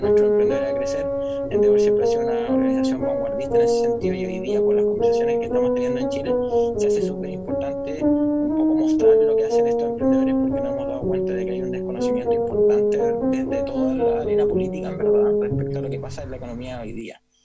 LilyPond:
\new Staff \with { instrumentName = "tuba" } { \time 4/4 \tempo 4 = 120 gis4 cis'2 gis4 | ais4 c'4 cis'4 ais4 | fis4 gis4 ais4 b4 | cis'8 b8 ais8 gis8 fis4 cis'4 |
d'4 dis'4 a4 ais4 | c'4 cis'4 fis2 | b8 ais8 gis4 ais8 c'8 cis'8 c'8 | ais8 gis8 fis4 gis4 cis4 | }